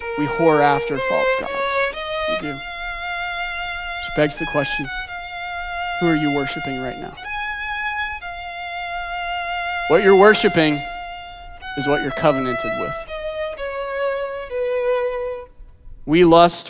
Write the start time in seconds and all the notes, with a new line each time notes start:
0.00 A#4
0.94 C5
1.44 C#5
1.93 D#5
2.42 F5
4.36 G#5
4.84 F#5
5.07 F5
7.16 F#5
7.24 G#5
8.20 F5
11.61 F#5
12.09 E5
13.07 D#5
13.57 C#5
14.49 B4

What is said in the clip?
we whore after false gods. We do. Which begs the question who are you worshiping right now? What you're worshiping is what you're covenanted with. We lust